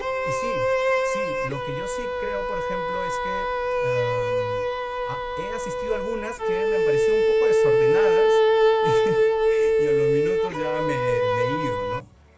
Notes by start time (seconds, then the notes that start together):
0.00 C5
1.52 B4
6.38 A4
10.53 B4